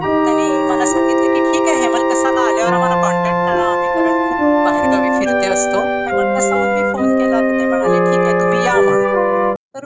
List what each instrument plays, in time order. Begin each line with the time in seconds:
0.00 tuba D#4, trombone G4, horn D#5, trumpet A#5
0.47 horn C#5
0.90 tuba E4, horn C5
2.64 tuba F3, trombone F4, trumpet A5
3.52 tuba F4
3.93 tuba E4
4.38 tuba D4, horn D5
4.82 tuba C4
5.24 tuba B3, trombone G4, trumpet G5
6.09 tuba G3, horn C5, trumpet F5
6.52 horn B4
6.97 tuba C4, horn C5, trumpet D#5
7.81 tuba F3, trombone G#4, trumpet D5
8.71 tuba G3, trombone G4, horn B4
9.14 trombone F4